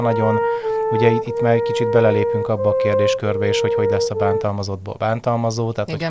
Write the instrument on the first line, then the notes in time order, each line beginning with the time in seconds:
horn
0.00 A#4
0.61 A4
1.26 A#4
2.56 C5
3.22 A#4
4.12 A4